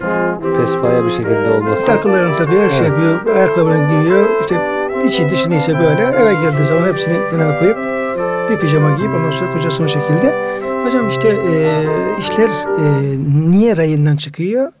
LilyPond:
<<
  \new Staff \with { instrumentName = "trumpet" } { \time 4/4 \tempo 4 = 147 f'4 g'4 gis'4 ais'4 | c''4 d''4 c''4 ais'4 | c''4 d''4 c''4 d''4 | e''4. f''8 g''4 f''4 |
e''4 d''4 f''4 e''4 | d''2 c''2 | d''2 e''2~ | e''4 c''4 d''4 ais'4 | }
  \new Staff \with { instrumentName = "horn" } { \time 4/4 c'4 g'4. f'8 dis'8 d'8 | c'4 f'8 g'8 a'4 d'4 | a'4. g'8 a'4 g'4~ | g'4 c''8 b'8 c''4. b'8 |
c''4 b'4 d''4 c''4~ | c''4 b'4 g'2~ | g'1~ | g'4 fis'8 g'8 a'4 g'4 | }
  \new Staff \with { instrumentName = "trombone" } { \time 4/4 gis4 c'2 ais4 | f'8 dis'8 d'8 e'8 fis'4 g'4 | e'4 d'4 e'4 d'4 | c'8 b8 c'8 d'8 e'4 f'4 |
g'1 | a'4 g'8 f'8 e'2 | b2 c'2~ | c'8 d'8 dis'4 d'2 | }
  \new Staff \with { instrumentName = "tuba" } { \time 4/4 f4 e4 f4 g4 | a4 ais4 a4 g4 | a4 b4 a4 b4 | c'2 c4 d4 |
e8 f8 g4 b4 c'4 | f4 g4 c2 | g2 c'4 c4 | c'8 ais8 a8 g8 fis4 g4 | }
>>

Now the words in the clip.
pespaya bir şekilde olması. Takılarını takıyor, her şey Evet. yapıyor. Ayakkabılarını giyiyor. İşte içi dışı neyse böyle. Eve geldiği zaman hepsini kenara koyup bir pijama giyip ondan sonra kocasını o şekilde. Hocam işte e, işler e, niye rayından çıkıyor?